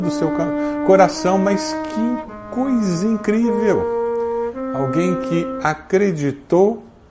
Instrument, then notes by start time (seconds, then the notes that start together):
bassoon
0.00 D4
1.13 D#4
2.27 G#3
3.40 A#3
4.52 C4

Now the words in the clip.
do seu coração, mas que coisa incrível! Alguém que acreditou